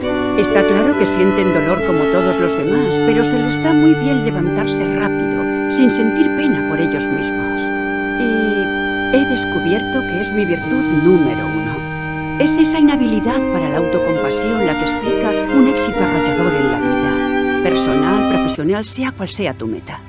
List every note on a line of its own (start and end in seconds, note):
0.00 0.44 B3
0.00 1.77 D4
0.00 0.90 F#4
0.00 0.90 D5
0.48 0.92 A3
0.91 1.76 G3
0.91 1.80 B4
0.91 2.65 E5
1.76 2.65 A3
1.76 2.65 C#4
1.76 4.43 A4
2.65 4.42 D3
2.65 10.59 D4
2.65 4.42 F#5
4.43 10.60 G3
4.43 13.25 A#4
4.43 14.13 G5
10.59 12.39 D#3
10.59 14.56 D#4
12.39 12.82 D#4
12.82 13.26 D4
13.26 13.72 C4
13.26 14.58 C5
13.72 14.15 A#3
14.13 14.55 G#3
14.13 15.01 F5
14.55 14.99 A#3
14.55 15.02 D4
14.55 15.46 A#4
15.02 15.47 G3
15.02 15.92 D#4
15.02 15.47 D#5
15.47 15.91 G#3
15.47 15.91 C5
15.47 16.80 F5
15.91 16.81 A#3
15.91 17.68 D4
15.91 16.35 A#4
16.35 16.78 G#4
16.78 17.66 B3
16.78 18.54 G4
16.78 17.68 G5
17.66 18.54 C4
17.66 18.55 C4
17.66 18.55 D#5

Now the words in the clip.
Está claro que sienten dolor como todos los demás, pero se les da muy bien levantarse rápido, sin sentir pena por ellos mismos. Y he descubierto que es mi virtud número uno. Es esa inhabilidad para la autocompasión la que explica un éxito arrollador en la vida. Personal, profesional, sea cual sea tu meta.